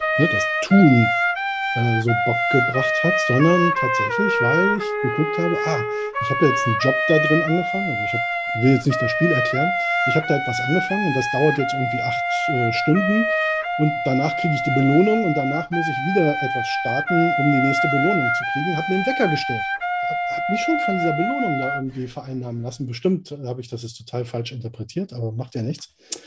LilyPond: \new Staff \with { instrumentName = "trumpet" } { \time 4/4 \tempo 4 = 88 dis''4 f''4 g''4 f''4 | dis''4 cis''8 c''8 ais'4 gis'4~ | gis'4 cis''4 dis''4 f''4~ | f''4 dis''4 f''4 fis''4 |
gis''4 f''2 dis''4 | f''2. g''4~ | g''4 f''2 g''4~ | g''4 f''2. | }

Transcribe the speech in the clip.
ne, das Tun äh, so Bock gebracht hat, sondern tatsächlich, weil ich geguckt habe, ah, ich habe jetzt einen Job da drin angefangen. Also ich habe will jetzt nicht das Spiel erklären. Ich habe da etwas angefangen und das dauert jetzt irgendwie acht äh, Stunden und danach kriege ich die Belohnung und danach muss ich wieder etwas starten, um die nächste Belohnung zu kriegen. Habe mir einen Wecker gestellt habe mich schon von dieser Belohnung da irgendwie vereinnahmen lassen. Bestimmt habe ich das ist total falsch interpretiert, aber macht ja nichts.